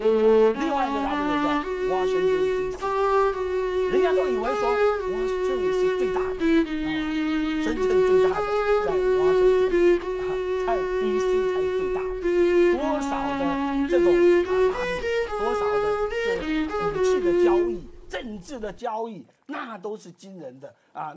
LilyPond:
\new Staff \with { instrumentName = "viola" } { \time 4/4 \tempo 4 = 108 a4 cis'4 d'4 fis'4~ | fis'4 g'4 fis'2 | gis'4 fis'2~ fis'8 e'8 | dis'2 fis'4 gis'4 |
fis'4. f'8 fis'2~ | fis'2 f'4 cis'4~ | cis'4 f'4 fis'8 b'8 ais'8 gis'8~ | gis'4 ais'8 dis'8 gis'8 fis'8 f'4 | }